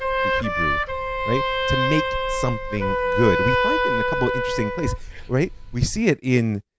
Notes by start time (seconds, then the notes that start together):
0.00 C5
0.43 D5
0.87 C5
2.79 B4